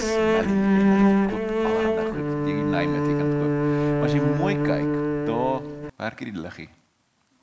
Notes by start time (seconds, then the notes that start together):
0.00 A3
0.45 G3
1.29 A3
2.12 D3